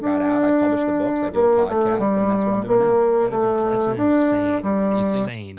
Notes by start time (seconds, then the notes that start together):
0.00 D4
1.33 A#3
1.68 A3
1.98 G3
2.67 A#3
3.30 A3
3.96 D4
4.63 G3